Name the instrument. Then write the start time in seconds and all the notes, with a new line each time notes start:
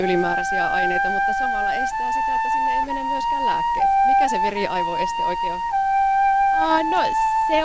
flute
0.00 G5
1.90 A5
2.87 A#5
3.79 G5
4.26 A5
4.53 A#5
5.71 G5
6.68 A5